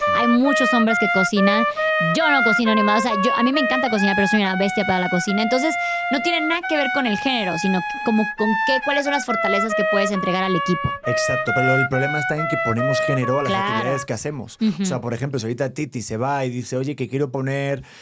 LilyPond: \new Staff \with { instrumentName = "trumpet" } { \time 4/4 \tempo 4 = 136 d''4 dis''4 f''4 d''4 | dis''4 f''4 c''4 cis''4 | dis''8. fis''16 gis''4 fis''2 | f''2. fis''4 |
gis''2. a''4 | gis''8 fis''8 e''4 dis''4 cis''4~ | cis''4 dis''4 f''4 fis''4 | e''4 dis''4 cis''2 | }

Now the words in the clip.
Hay muchos hombres que cocinan. Yo no cocino ni más. O sea, yo, a mí me encanta cocinar, pero soy una bestia para la cocina. Entonces, no tiene nada que ver con el género, sino como con qué, cuáles son las fortalezas que puedes entregar al equipo. Exacto, pero el problema está en que ponemos género a las actividades que hacemos. O sea, por ejemplo, si ahorita Titi se va y dice, oye, que quiero poner